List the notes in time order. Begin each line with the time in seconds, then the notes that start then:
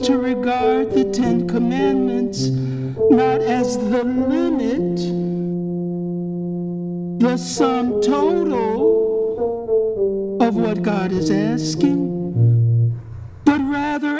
0.00 B3
0.59 A3
0.90 G3
1.24 F3
1.77 G3
2.36 C3
2.97 A3
3.56 B3
4.16 C4
4.76 F3
7.56 A#3
7.88 G#3
8.17 G3
8.77 A3
9.37 A#3
9.66 A3
9.96 G3
10.53 F3
11.16 D#3
11.77 F3
12.33 A#2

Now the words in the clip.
to regard the Ten Commandments not as the limit, the sum total of what God is asking, but rather